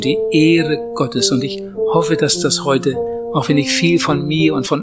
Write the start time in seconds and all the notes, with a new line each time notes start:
0.00 A3
0.57 A#3
1.15 G3
1.75 A3
2.33 F3
2.92 A#3
3.47 C4
4.08 F3
4.38 G3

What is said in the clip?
die Ehre Gottes und ich hoffe, dass das heute, auch wenn ich viel von mir und von